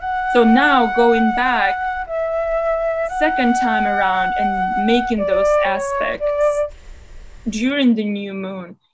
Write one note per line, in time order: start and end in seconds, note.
0.00 2.05 F#5
2.06 3.08 E5
3.08 5.13 F#5
5.17 5.64 D5
5.64 6.15 C#5
6.19 6.70 D5